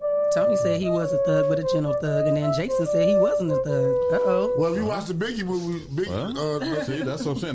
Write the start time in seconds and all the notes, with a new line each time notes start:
0.00 D5
0.82 D#5
1.01 C#5
1.61 C5
1.83 D5
2.04 D#5
2.41 E5
2.67 C5
2.85 D5
3.47 C5
3.66 B4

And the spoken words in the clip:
Tony said he was a thug, but a gentle thug, and then Jason said he wasn't a thug. Uh oh. Well, if you watch the Biggie movie, Biggie, Well, uh, see, that's what I'm saying.